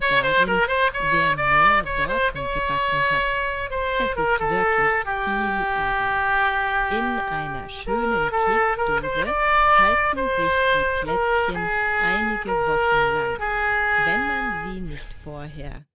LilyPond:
\new Staff \with { instrumentName = "oboe" } { \time 4/4 \tempo 4 = 130 cis''8 c''8 ais'8 c''8 cis''4 d''4 | cis''8 c''8 cis''2. | c''4 ais'8 a'4. g'4~ | g'1~ |
g'4 ais'4 a'4 ais'8 c''8 | d''2 c''2 | ais'4 gis'2 ais'4~ | ais'4 gis'2. | }